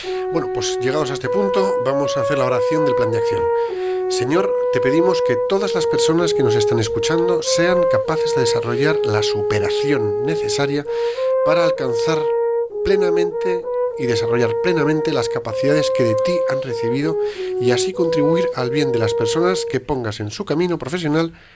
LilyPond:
\new Staff \with { instrumentName = "horn" } { \time 4/4 \tempo 4 = 97 fis'2 b'4 cis''4 | b'4 ais'4 fis'4 b'4~ | b'4 ais'4 gis'4 ais'4 | c''4 ais'4 gis'2~ |
gis'4. ais'8 c''4 ais'4~ | ais'8 gis'4 ais'8 b'8 ais'4.~ | ais'4 c''2 ais'8 gis'8 | fis'4 b'4 ais'2 | }